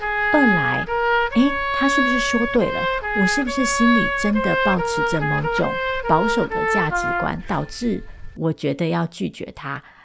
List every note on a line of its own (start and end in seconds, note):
0.00 0.86 G#4
0.87 1.30 A#4
1.31 2.59 C#5
2.59 3.02 C5
3.02 3.45 G#4
3.46 4.32 C#5
4.34 4.77 C5
4.77 5.20 A#4
5.20 5.41 G#4
5.43 5.62 A#4
5.62 6.03 C5
6.03 6.46 A#4
6.50 6.89 A4
6.89 7.33 F4